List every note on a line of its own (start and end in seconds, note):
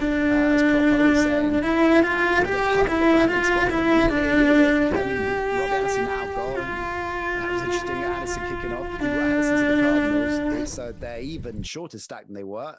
0.00 1.62 D4
1.62 2.02 E4
2.02 2.44 F4
2.45 2.86 G4
2.87 3.28 E4
3.28 3.69 F4
3.69 4.09 E4
4.09 4.91 D4
4.94 6.55 G4
6.55 9.00 F4
9.00 10.64 D4